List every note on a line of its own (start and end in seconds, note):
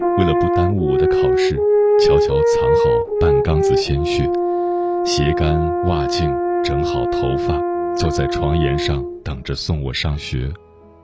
0.00 0.76 F4
0.77 1.53 F#4
1.53 2.28 G#4
2.28 3.05 A#4
3.07 3.46 G#4
3.46 3.85 G4
3.86 9.24 F4